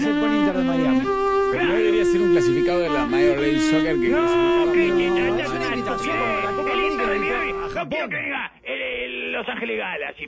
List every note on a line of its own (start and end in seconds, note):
0.00 0.52 D4
0.52 1.03 C4
1.03 1.55 G4
1.55 2.84 F4
2.85 3.09 D4
3.09 3.35 F4
3.38 3.87 D#4
3.87 5.42 F4
5.43 7.76 G4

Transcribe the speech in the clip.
se pone Inter de Miami. Pero no debería ser un clasificado de la Major League Soccer que No, clasificara que No, que- es una invitación como la Copa el América a No quiero que venga el, el Los Ángeles Galaxy.